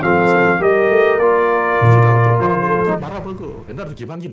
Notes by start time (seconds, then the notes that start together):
0.00 F3 C4 A4 F5
0.58 G3 G4 A#4 D#5
0.89 A3
1.18 A#3 F4 D5
1.80 A#2
2.39 F3 C5
2.66 A4
2.85 D#4